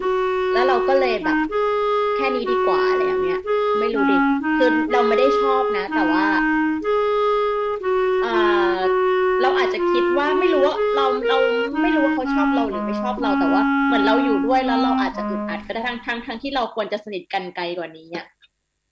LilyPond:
\new Staff \with { instrumentName = "clarinet" } { \time 4/4 \tempo 4 = 123 fis'2~ fis'8 dis'8 gis'4~ | gis'4 fis'2 gis'4 | cis'4 dis'4 gis'2 | dis'2 gis'2 |
fis'4 f'4 fis'2 | f'4 fis'4 gis'4 ais'4 | dis'4 cis'4 gis4 cis'4~ | cis'2 c'4 gis4 | }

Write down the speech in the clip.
แล้วเราก็เลยแบบแค่นี้ดีกว่าอะไรอย่างเงี้ยไม่รู้ดิคือเราไม่ได้ชอบนะ แต่ว่าอ่าเราอาจจะคิดว่าไม่รู้ว่าเราเราไม่รู้ว่าเขาชอบเราหรือไม่ชอบเราแต่ว่า เหมือนเราอยู่ด้วยแล้วเราอาจจะอึดอัดก็ได้ทั้งทั้งทั้งที่เราควรจะสนิทกันไกลกว่านี้อะ